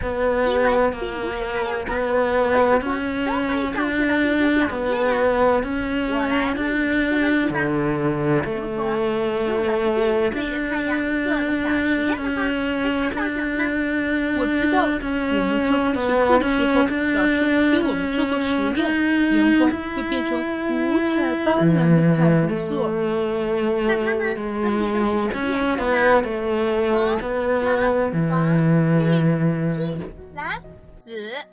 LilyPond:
\new Staff \with { instrumentName = "cello" } { \time 4/4 \tempo 4 = 64 b4 ais4 b4 cis'4 | d'4 b4 cis'4 d'4 | d4 a2 d'4~ | d'4 cis'4 d'2 |
cis'4 b8 cis'8 d'4 cis'4 | dis'4 e'2 e4 | a2 gis4 cis'8 b8 | a4 b4 e2 | }